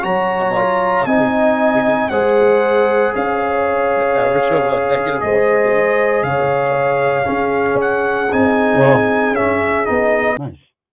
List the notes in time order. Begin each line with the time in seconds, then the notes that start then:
0.00 F#3 F#4 C#5 A#5
0.54 F4
1.05 C4 D#4 D#5 G#5
2.09 G#3 G#4 C5 F#5
3.14 C#4 C#5 F5
5.20 G#3 C5 D#5
6.22 C#3 C#5 F5
7.23 C#4 G#4
7.80 F#5
8.31 C4 D#4 G#5
9.31 C#4 E5
9.85 B3 D#4 D#5